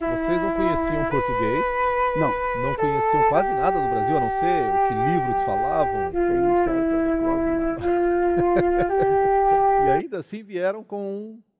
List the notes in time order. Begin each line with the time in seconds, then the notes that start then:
0.00 E4
1.10 B4
2.77 A4
3.33 G4
6.12 F4
6.66 E4
7.80 F4
8.89 G4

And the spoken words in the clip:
Vocês não conheciam português? Não. Não conheciam quase nada do Brasil, a não ser o que livros falavam? Bem certo, quase nada. e ainda assim vieram com